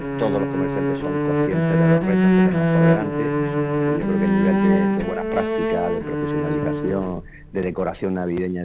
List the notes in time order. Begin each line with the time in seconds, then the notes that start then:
0.00 C#3
1.01 D3
1.52 E3
2.01 F#3
2.52 E3
3.00 D3
4.00 G3
5.01 A3
6.01 D3